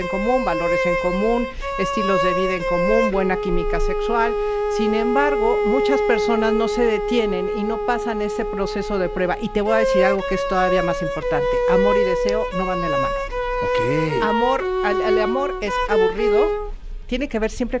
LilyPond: \new Staff \with { instrumentName = "violin" } { \time 4/4 \tempo 4 = 115 c''2. cis''4~ | cis''4 c''4 gis'2~ | gis'1~ | gis'1~ |
gis'2~ gis'8 c''4 cis''8~ | cis''4. b'2~ b'8 | cis''4. b'4. ais'4 | fis'2 b'8 a'8 gis'4 | }